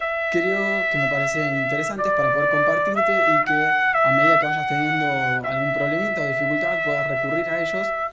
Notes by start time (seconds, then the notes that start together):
0.00 E5
1.97 D5
2.95 E5
3.46 F#5
3.93 E5
4.42 F#5
5.43 E5